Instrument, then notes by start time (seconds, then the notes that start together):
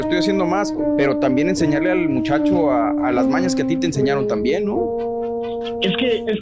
tuba
0.00 D#4
0.78 D4
1.59 D#4
2.37 D4
3.14 C4
3.94 G#3
4.75 A#3